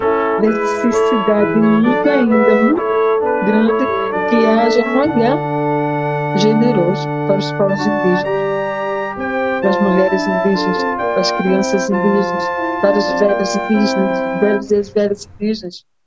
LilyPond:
<<
  \new Staff \with { instrumentName = "trumpet" } { \time 4/4 \tempo 4 = 131 a'4 b'4 cis''4 b'8 cis''8 | d''8 fis''8 e''4 cis''4 b'4 | cis''4 d''4 e''4 fis''4~ | fis''1~ |
fis''8. a''4~ a''16 ais''2 | g''4 a''2. | g''2 a''2~ | a''4 g''2. | }
  \new Staff \with { instrumentName = "horn" } { \time 4/4 e'2 a'4 gis'4 | a'4 b'4 a'4. gis'8 | a'1~ | a'1~ |
a'4 d''2. | c''2 e''4 a'4 | d''4 c''2. | d''2 c''2 | }
  \new Staff \with { instrumentName = "trombone" } { \time 4/4 cis'4 e'2. | d'8 cis'8 b4 e'4 d'4 | e'4 d'4. cis'8 d'4~ | d'1~ |
d'4 fis'4 g'2~ | g'4 f'4 e'4 f'4~ | f'4 e'4 f'2~ | f'2 e'2 | }
  \new Staff \with { instrumentName = "tuba" } { \time 4/4 a4 gis4 a4 e4 | fis4 gis4 a4 b4 | a8 g8 fis8 g8 a4 d4~ | d1~ |
d4 d'4 g2 | c'4 f'8 e'8 d'8 cis'8 d'8 c'8 | ais4 c'4 f4 f'8 e'8 | d'8 c'8 ais4 c'2 | }
>>